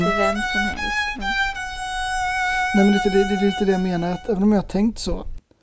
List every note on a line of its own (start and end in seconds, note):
0.00 0.35 E5
0.35 0.75 F#5
0.76 1.16 G#5
1.21 1.54 G5
1.54 4.34 F#5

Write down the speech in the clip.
inte vem som helst, men... Nej men det, det, det är lite det jag menar. Att även om jag har tänkt så